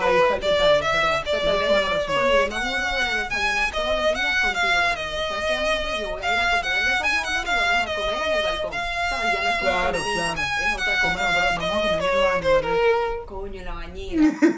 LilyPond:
\new Staff \with { instrumentName = "violin" } { \time 4/4 \tempo 4 = 145 b'4 d''4 e''4 d''4~ | d''4 cis''4 fis''2 | gis''4 dis''4 fis''4 f''4 | dis''2. f''4 |
fis''4 gis''8 fis''8 f''4 dis''4~ | dis''4 f''2. | ais''4 gis''4 fis''4 f''4 | dis''4 cis''4 c''8 ais'4. | }